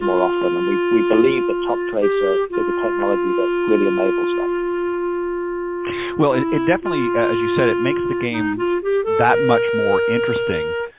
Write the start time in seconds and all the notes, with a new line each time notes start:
0.00 F4
1.99 G4
2.49 F4
6.29 E4
6.82 F4
8.30 D#4
8.56 F4
8.81 G4
9.03 A4
9.27 A#4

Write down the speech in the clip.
more often. And we, we believe that Toptracer is a technology that really enables that. Well, it, it definitely, uh, as you said, it makes the game that much more interesting.